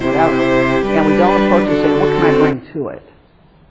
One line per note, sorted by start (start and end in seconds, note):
0.00 0.81 C3
0.00 0.84 E4
0.00 1.68 G4
0.00 0.82 C5
0.81 1.66 G3
0.81 2.14 D4
0.81 1.67 B4
1.68 2.53 D3
1.68 2.52 F#4
1.68 2.52 A4
2.14 2.53 C4